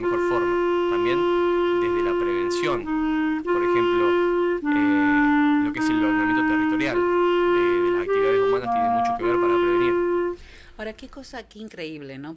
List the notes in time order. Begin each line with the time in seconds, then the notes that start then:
0.00 F4
2.82 D#4
3.44 F4
4.62 D4
5.74 D#4
6.90 F4
8.05 G4
8.61 A#3
9.19 F4